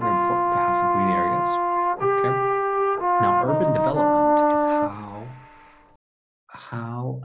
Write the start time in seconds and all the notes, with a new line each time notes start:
0.00 F4
1.99 G4
2.99 F4
3.46 D#4
3.93 D4